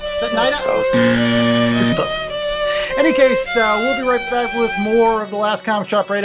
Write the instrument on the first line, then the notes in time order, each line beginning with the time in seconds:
violin
0.00 D5
0.59 C5
1.16 D5
1.72 D#5
2.28 D5
2.88 C5
3.45 F5
4.02 G5